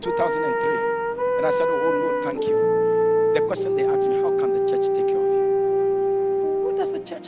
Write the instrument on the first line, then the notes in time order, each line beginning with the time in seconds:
horn
0.02 A#4
1.17 B4
2.35 A4
3.55 G4